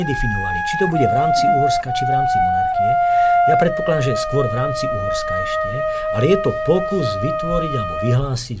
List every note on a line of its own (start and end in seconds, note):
0.00 0.91 G#5
0.91 1.82 F5
1.84 2.74 F#5
2.74 3.64 F5
3.64 8.18 D#5